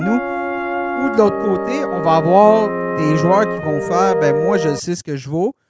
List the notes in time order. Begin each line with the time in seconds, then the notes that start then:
0.00 C#4 F4 F5
1.20 G3 A#4 D#5
2.41 F3 C4 G#4
3.62 G3 A#3 A#4